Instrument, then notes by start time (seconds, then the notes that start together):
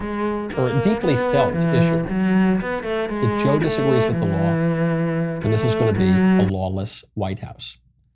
cello
0.00 G#3
0.52 A#3
1.01 B3
1.53 E3
2.09 F#3
2.61 B3
2.83 A3
3.09 G#3
3.64 A3
4.12 E3
5.43 A3
5.96 F#3